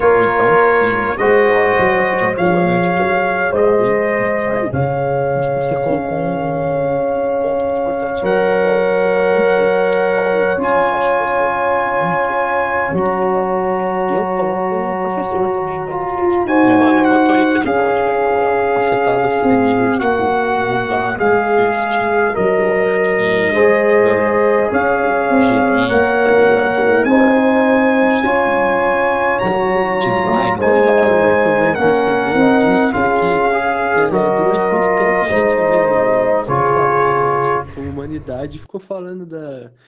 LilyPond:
<<
  \new Staff \with { instrumentName = "trumpet" } { \time 4/4 \tempo 4 = 51 cis''4 dis''4 f''4 dis''4 | f''2. fis''4~ | fis''4 gis''2 ais''4~ | ais''2 gis''8 fis''8 f''4~ |
f''4 fis''4 f''4 dis''4~ | dis''4 f''4 fis''4 gis''4~ | gis''4 ais''4 gis''4 fis''4 | f''4 dis''2 cis''4 | }
  \new Staff \with { instrumentName = "horn" } { \time 4/4 ais'4 c''4 cis''4 c''4 | cis''1~ | cis''1~ | cis''2 c''4 cis''4~ |
cis''1 | c''4 cis''2 c''4 | cis''2 c''4 ais'4 | gis'4 ais'4 c''4 gis'4 | }
  \new Staff \with { instrumentName = "trombone" } { \time 4/4 f'4 fis'4 gis'2~ | gis'2. ais'4~ | ais'4 f'2 fis'4~ | fis'4. f'8 fis'4 gis'4~ |
gis'4 fis'4 gis'4 ais'4 | gis'2 ais'4 dis'4 | f'4 fis'8 f'8 dis'4 cis'8 dis'8 | f'8 gis'8 fis'8 f'8 dis'4 f'4 | }
  \new Staff \with { instrumentName = "tuba" } { \time 4/4 ais4 gis8 fis8 f8 fis8 gis4 | cis4 cis'2 fis4~ | fis4 cis'2 fis4~ | fis4 fis'8. f'16 dis'4 cis'4~ |
cis'8 c'8 ais4 gis4 fis4 | gis4 cis'8 c'8 ais4 c'4 | cis'4 fis4 gis4 ais8 c'8 | cis'4 fis4 gis4 cis4 | }
>>